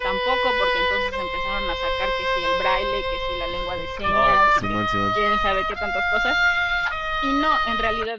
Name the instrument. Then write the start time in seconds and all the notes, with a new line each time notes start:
oboe
0.00 B4
1.11 C5
4.03 D5
4.62 D#5
5.75 F5
6.90 D#5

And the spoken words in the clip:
tampoco, porque entonces empezaron a sacar que si el braille, que si la lengua de señas, Simón, Simón. quién sabe qué tantas cosas. Y no, en realidad